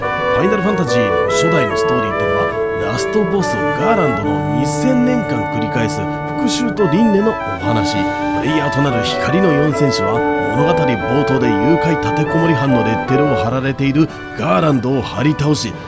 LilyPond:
<<
  \new Staff \with { instrumentName = "trumpet" } { \time 4/4 \tempo 4 = 142 d''4 cis''4 d''4 e''4 | cis''4 d''4 cis''2 | d''4 e''4 fis''2~ | fis''1 |
a''4. g''8 fis''4. g''8 | a''4 fis''8 e''8 d''4 e''4 | fis''4 g''2 fis''4~ | fis''8 g''8 a''4 g''4 fis''4 | }
  \new Staff \with { instrumentName = "horn" } { \time 4/4 b'4. ais'8 b'2 | a'4 b'4 a'2~ | a'1~ | a'1~ |
a'1~ | a'4 d''8 cis''8 b'4 a'4~ | a'4 b'4 a'2~ | a'2 d''4 cis''4 | }
  \new Staff \with { instrumentName = "trombone" } { \time 4/4 fis'2. e'4~ | e'1 | d'4. cis'8 d'2~ | d'1 |
e'8 d'8 e'4 d'2 | e'4 fis'2 e'4 | d'2 e'4 d'4~ | d'4 e'4 d'4 fis'4 | }
  \new Staff \with { instrumentName = "tuba" } { \time 4/4 b4 fis4 b8 a8 gis4 | a4 gis4 a4 g4 | fis8 d8 a4 d2~ | d2. d'4 |
cis'2 d'2 | cis'4 b2 cis'4 | d'8 cis'8 b4 cis'4 d'4~ | d'4 cis'4 b4 a4 | }
>>